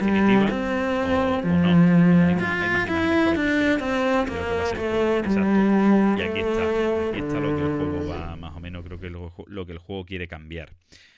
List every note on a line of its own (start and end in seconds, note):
0.00 0.48 G3
0.49 1.43 C4
1.43 2.39 F3
2.39 2.87 F4
2.87 3.35 E4
3.35 3.79 D4
3.79 4.27 C4
4.27 4.75 A#3
4.76 5.24 A3
5.25 6.18 G3
6.18 7.13 A3
7.16 8.11 D3